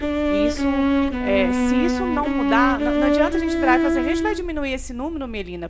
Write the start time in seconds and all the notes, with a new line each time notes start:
0.00 D4
0.56 C#4
1.11 B3
2.24 C#4
2.78 D4
3.31 E4